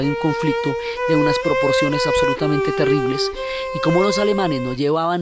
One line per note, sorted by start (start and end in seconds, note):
0.02 0.95 A#4
0.95 1.42 B4
1.42 1.89 C5
1.89 2.37 B4
2.38 3.33 G4
3.34 4.77 C5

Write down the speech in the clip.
de un conflicto de unas proporciones absolutamente terribles. Y como los alemanes no llevaban